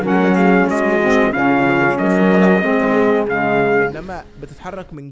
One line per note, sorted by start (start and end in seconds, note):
0.00 0.65 F#3
0.00 0.98 C#4
0.00 0.35 A#4
0.06 0.35 F#5
0.35 0.67 G#4
0.35 0.68 F5
0.67 1.32 G#3
0.67 1.32 F#4
0.67 1.32 D#5
1.01 1.33 C4
1.32 1.96 C#3
1.32 2.61 C#4
1.32 1.98 F4
1.32 1.97 F5
1.97 2.62 F#3
1.97 2.64 A#4
1.97 3.26 D#5
2.61 3.27 G#3
2.61 3.26 C4
2.61 3.95 G#4
3.27 3.91 C#3
3.27 3.91 G#3
3.27 3.93 F5